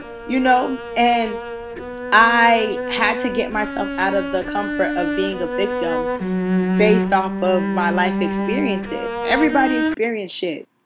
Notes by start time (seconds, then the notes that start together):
0.00 A#3
1.78 B3
3.51 C#4
4.44 D4
5.32 B3
6.19 F#3
7.07 G3
8.85 A#3
9.49 D#4